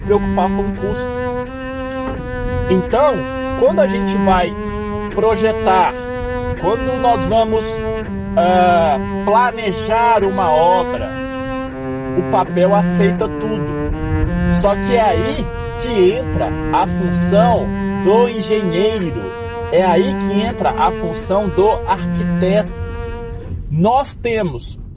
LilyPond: \new Staff \with { instrumentName = "cello" } { \time 4/4 \tempo 4 = 82 g4 b4 c'4 b4 | c'4 g4 gis4 a4 | b4 c'4 a4 g4~ | g4 a4 b4 c'4 |
c4 f4 d4 dis8 f8 | g8 a8 ais4 dis4 f4 | g4 a4 ais4 g4 | a4 ais4 f4 ais4 | }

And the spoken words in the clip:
preocupar com o custo. Então, quando a gente vai projetar, quando nós vamos uh, planejar uma obra, o papel aceita tudo. Só que é aí que entra a função do engenheiro, é aí que entra a função do arquiteto. Nós temos